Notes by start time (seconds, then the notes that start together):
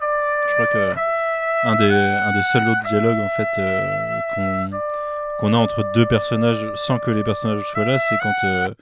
0.00 D5
0.96 E5
1.89 F#5
2.84 E5
4.71 D5
7.74 E5
8.20 F#5